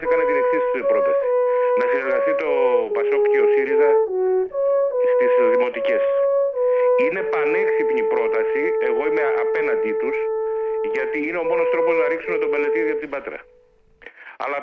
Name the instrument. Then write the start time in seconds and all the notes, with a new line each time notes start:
horn
0.03 B4
0.80 C#5
1.21 B4
2.01 C#5
2.45 B4
2.87 G#4
3.66 A4
4.06 F#4
4.50 C#5
4.91 B4
5.73 C#5
6.53 B4
7.16 A4
11.40 B4
12.24 A4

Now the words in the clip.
έκανε την εξής πρόταση. Να συνεργαστεί το Πασόκ και ο ΣΥΡΙΖΑ στις δημοτικές. Είναι πανέξυπνη πρόταση, εγώ είμαι απέναντί τους, γιατί είναι ο μόνος τρόπος να ρίξουν τον πελετήδι από την Πάτρα. Αλλά